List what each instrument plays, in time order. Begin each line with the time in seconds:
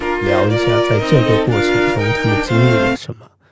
0.00 cello A#3, viola D4, violin F4 A#4
0.25 viola D#4, violin C5
0.48 viola F4, violin A#4 D5
0.98 cello C4, viola D#4, violin D#5
1.24 violin A4
1.47 cello D4, viola F4, violin A#4 F5
1.97 cello D#4, viola D#4, violin G5
2.24 viola D4
2.45 cello A3, viola C4, violin C5 F5